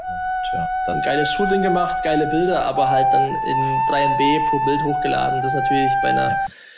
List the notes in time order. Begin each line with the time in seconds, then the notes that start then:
0.00 F#5
2.73 G5
3.26 A5
4.87 F#5
5.40 G5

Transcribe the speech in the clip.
Und ja, das. Ein geiles Shooting gemacht, geile Bilder, aber halt dann in 3 MB pro Bild hochgeladen. Das ist natürlich bei einer, ja.